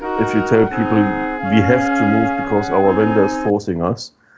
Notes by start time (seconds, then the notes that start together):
0.00 D#4 F#4 A#4 F#5
0.69 C4 D#4 G#4
1.38 C#4 F5
2.47 F#5
2.82 C4 D#4 G#5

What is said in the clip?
if you tell people we have to move because our vendor is forcing us